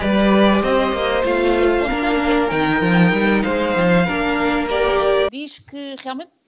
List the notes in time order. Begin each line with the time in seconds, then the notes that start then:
0.00 G3 G4 B4 D5
0.62 C4 C5 D#5
0.92 A#3
1.24 A3 F4 F5
1.87 A#3 D4 A#4
2.49 D#3 D#4 G5
2.81 F3
3.12 G3
3.42 G#3 C5 F5
3.76 F3
4.05 A#3 D4 A#4
4.70 G4 D5